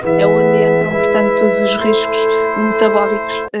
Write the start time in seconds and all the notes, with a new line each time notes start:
0.00 E3 B3 G#4 E5
0.89 G#3 E4 B4
1.77 A3 A4 C5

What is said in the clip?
é onde entram, portanto, todos os riscos metabólicos